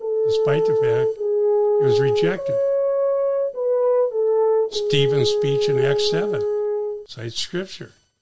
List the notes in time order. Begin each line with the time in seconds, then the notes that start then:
0.00 A4
1.17 G#4
2.35 C#5
3.53 B4
4.11 A4
4.71 G#4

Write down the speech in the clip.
despite the fact he was rejected. Stephen's speech in Acts 7 cites scripture.